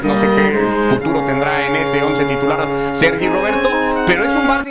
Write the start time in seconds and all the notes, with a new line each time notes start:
0.00 G3 A#3 A#4 D#5
0.51 G#3 D#4 G#4 C5
0.98 C#3 C#4 F5
3.17 C4 D#4 G#5
3.44 C#4
3.68 D#4
3.94 F#5
4.14 C#4 F5